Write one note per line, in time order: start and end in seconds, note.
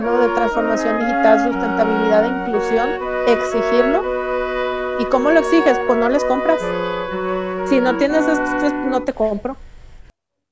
0.00 0.52 A#3
0.00 0.49 F4
0.00 0.77 A#4
0.00 0.50 C#5
0.49 1.01 C4
0.49 0.99 D#4
0.49 1.00 D#5
0.77 1.49 G#4
1.00 2.49 C#4
1.00 1.51 C#4
1.00 1.49 F5
1.49 2.51 F#3
1.49 2.49 A#4
1.49 3.01 F#5
2.49 2.98 A#3
2.49 6.57 F#4
2.49 2.99 C#5
2.98 3.47 B3
2.98 3.49 B4
2.98 3.50 D#5
3.49 4.01 A#3
3.49 3.99 C#5
3.49 4.00 E5
4.00 5.11 B3
4.00 5.10 B4
4.00 5.12 D#5
5.10 6.10 A#3
5.10 6.10 C#5
5.10 5.58 C#5
5.58 5.83 F#5
5.86 6.09 E5
6.09 6.59 B3
6.09 7.56 B4
6.09 6.59 D#5
6.57 7.09 F3
6.57 7.06 G#4
6.57 6.72 D5
6.72 8.08 C#5
7.07 8.05 F#3
7.07 7.82 F#4
7.56 8.06 A#4
7.83 8.08 E4
8.05 9.04 B2
8.05 9.08 D4
8.05 9.06 F#4
8.05 9.10 B4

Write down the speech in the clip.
¿no? De transformación digital, sustentabilidad e inclusión, exigirlo. ¿Y cómo lo exiges? Pues no les compras. Si no tienes estos tres, no te compro.